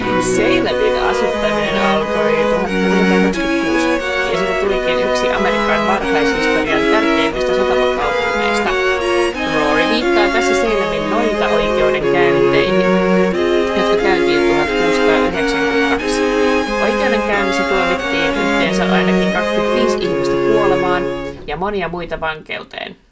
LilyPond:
<<
  \new Staff \with { instrumentName = "violin" } { \time 4/4 \tempo 4 = 90 b'8 cis''8 dis''2. | fis''4 gis''4 fis''8 e''8 dis''4 | e''4 fis''4 e''4 dis''4 | f''4 fis''8 ais''8 gis''4 f''4 |
dis''2 cis''2 | dis''4 f''2 fis''4 | gis''2 f''4 fis''8 f''8 | dis''2 cis''2 | }
  \new Staff \with { instrumentName = "violin" } { \time 4/4 fis'4 b'4. cis''8 b'4 | ais'4 cis''2 b'4~ | b'4 ais'4 gis'8 ais'8 b'4~ | b'4 cis''4 dis''4 cis''4~ |
cis''4 c''4 gis'4 ais'4 | gis'4. ais'8 gis'4 ais'4 | gis'4 c''4 cis''2~ | cis''4 c''4 gis'2 | }
  \new Staff \with { instrumentName = "viola" } { \time 4/4 dis'8 e'8 fis'4 gis'8 ais'8 gis'4 | cis'4 e'4 fis'2 | gis'4 cis'8 dis'8 e'4 fis'4 | gis'4 fis'8 f'8 dis'4 f'8 fis'8 |
gis'8 dis'8 gis'8 fis'8 f'4 fis'4 | f'8 gis'8 f'4 dis'4 cis'4 | dis'4 gis'2 cis'4 | ais'4 gis'8 fis'8 f'2 | }
  \new Staff \with { instrumentName = "cello" } { \time 4/4 b,4 b8 ais8 gis8 g8 gis4 | fis4 cis'8 b8 ais4 b4 | gis4 ais8 c'8 cis'4 b4 | ais8 gis8 ais4 c'4 cis'4 |
gis2 cis4 fis4 | c'4 cis'4 c'4 ais4 | c'4 gis4 cis'8 c'8 ais8 gis8 | fis4 gis4 cis2 | }
>>